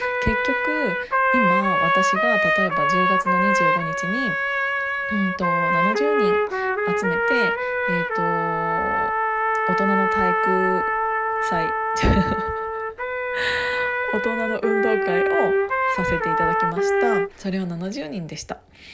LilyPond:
\new Staff \with { instrumentName = "trumpet" } { \time 4/4 \tempo 4 = 111 b'2 c''4 cis''4 | dis''4 cis''4 c''4 cis''4~ | cis''2 c''4 gis'4 | fis'8 gis'8 ais'4 b'4 a'4~ |
a'1~ | a'1 | b'2. g'4~ | g'4 c''8 b'8 a'4 g'4 | }